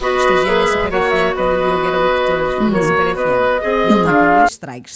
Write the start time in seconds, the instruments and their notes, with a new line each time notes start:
0.00 bassoon B3, clarinet F#4, oboe B4, flute D#5
0.44 bassoon A#3, clarinet G#4, flute E5
0.69 bassoon G#3
0.89 bassoon A#3, clarinet F#4, oboe C#5, flute F#5
1.10 flute E5
1.34 bassoon B3, oboe B4, flute D#5
2.71 bassoon A#3, flute C#5, oboe C#5
3.14 bassoon B3, oboe B4, flute D#5
3.61 bassoon C4, clarinet G#4, oboe D#5
4.04 bassoon D4, oboe F4, flute F5